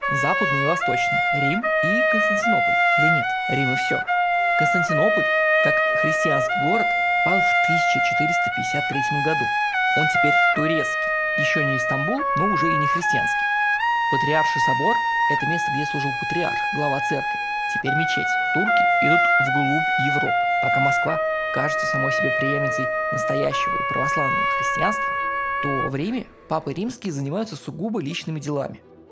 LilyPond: \new Staff \with { instrumentName = "trumpet" } { \time 4/4 \tempo 4 = 74 cis''4 f''4 dis''4 f''4 | fis''4 f''4 dis''2 | f''2~ f''8 fis''8 gis''4 | fis''8 f''8 dis''2 cis''4 |
gis''4 ais''2 gis''4~ | gis''2 fis''4 f''4 | fis''4 f''4 dis''2~ | dis''4 cis''2. | }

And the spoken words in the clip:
Западное и восточное. Рим и Константинополь. Или нет? Рим и все. Константинополь, как христианский город, пал в 1453 году. Он теперь турецкий. Еще не Истамбул, но уже и не христианский. Патриарший собор– это место, где служил патриарх, глава церкви. Теперь мечеть. Турки идут вглубь Европы. Пока Москва кажется самой себе преемницей настоящего и православного христианства, то в Риме папы римские занимаются сугубо личными делами.